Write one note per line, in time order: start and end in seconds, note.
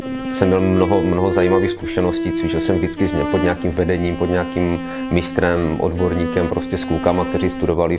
0.01 0.59 C4
0.59 1.16 E4
1.16 1.76 F4
1.81 2.96 E4
2.96 3.56 D4
3.56 5.93 C4
5.97 6.53 B3
6.53 7.72 C4